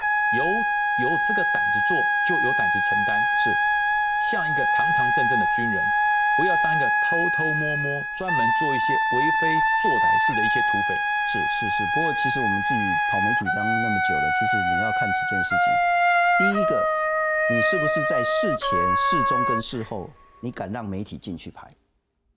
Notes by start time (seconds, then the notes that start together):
0.00 G#5
8.27 A5
10.32 G#5
13.44 F#5
15.50 F5
16.54 D#5
18.61 C#5